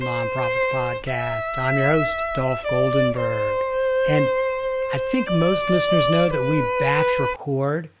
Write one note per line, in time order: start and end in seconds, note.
0.00 1.02 C5
1.06 2.64 E5
2.64 3.16 D5
3.16 5.26 C5
5.26 6.30 D5
6.30 7.35 B4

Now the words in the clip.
Nonprofits Podcast. I'm your host, Dolph Goldenberg. And I think most listeners know that we batch record